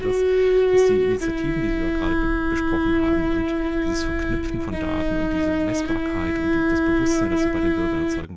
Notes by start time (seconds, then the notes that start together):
0.00 F#4
1.20 E4
4.71 D#4
5.87 E4